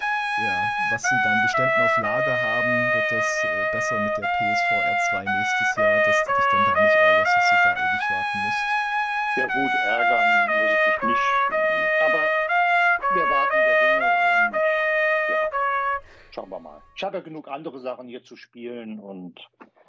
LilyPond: \new Staff \with { instrumentName = "trumpet" } { \time 4/4 \tempo 4 = 120 gis''2 fis''4 e''4 | dis''1~ | dis''8 f''2 fis''4 dis''8~ | dis''8 cis''4 dis''4 f''4 fis''8 |
gis''2. fis''4 | f''4 dis''4 cis''4 dis''4~ | dis''4 f''4 cis''4 dis''4 | f''4 dis''2 cis''4 | }